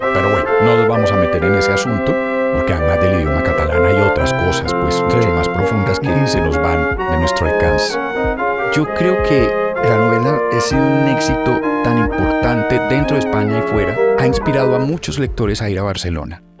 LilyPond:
<<
  \new Staff \with { instrumentName = "trumpet" } { \time 4/4 \tempo 4 = 129 e''4 f''4 d''4 f''4 | e''2 d''4 e''4 | f''4 g''4 f''2~ | f''4 gis''4 f''4 ais''4 |
gis''4 fis''4 f''4 dis''4~ | dis''4 f''4 d''4 g''4~ | g''4 gis''4 g''4 fis''4 | gis''8 fis''8 e''4. dis''16 cis''16 b'4 | }
  \new Staff \with { instrumentName = "horn" } { \time 4/4 c''2 d''4 b'4 | c''2 d''4 c''4~ | c''4. ais'8 a'2 | ais'4 gis'2 cis''4 |
c''4 ais'4 gis'8 ais'8 c''4~ | c''2 ais'2~ | ais'1 | gis'2 ais'4 gis'4 | }
  \new Staff \with { instrumentName = "trombone" } { \time 4/4 g'4 a'4 g'2~ | g'1 | c'8 d'8 e'4 c'2 | cis'4 dis'4 cis'4 fis'8 f'8 |
dis'4 cis'8 dis'8 f'8 g'8 gis'4~ | gis'4 f'2 dis'4~ | dis'4 f'4 dis'2~ | dis'4 cis'4 ais4 dis'4 | }
  \new Staff \with { instrumentName = "tuba" } { \time 4/4 c'4 a4 b4 g4 | c'2 b4 c'8 b8 | a4 c4 f2 | ais4 c'4 cis'4 fis4 |
gis4 ais8 c'8 cis'4 gis4~ | gis4 a4 ais4 dis4 | dis'4 d'4 dis'2 | c'4 cis'4 g4 gis4 | }
>>